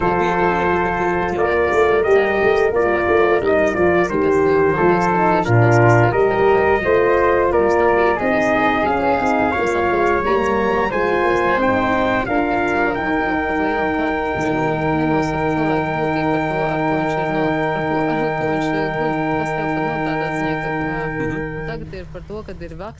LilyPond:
<<
  \new Staff \with { instrumentName = "trumpet" } { \time 4/4 \tempo 4 = 88 c''2 d''4 dis''4 | d''4 dis''8 d''8 c''2 | ais'4 dis''2 d''4 | dis''4 f''2 ais''4 |
gis''4 g''4 f''4 g''4~ | g''1~ | g''1~ | g''1 | }
  \new Staff \with { instrumentName = "flute" } { \time 4/4 a'2 ais'2~ | ais'2. a'4 | f'4 ais'4 c''4 ais'4 | gis'2 cis''2 |
c''2 ais'2~ | ais'1~ | ais'1~ | ais'1 | }
  \new Staff \with { instrumentName = "horn" } { \time 4/4 f'2. g'4 | f'4 dis'8 f'8 g'4 f'8 dis'8 | d'4 g'4 f'2 | dis'4 cis'8 dis'8 f'4 ais4 |
f'4 dis'4 f'4 dis'4~ | dis'1~ | dis'1~ | dis'1 | }
  \new Staff \with { instrumentName = "tuba" } { \time 4/4 f2 ais8 a8 g8 a8 | ais8 a8 g8 f8 dis4 f4 | ais,4 g4 a4 ais4 | c'4 cis'8 c'8 ais8 gis8 g4 |
gis8 ais8 c'4 d'4 dis'4~ | dis'4 dis2.~ | dis1~ | dis1 | }
>>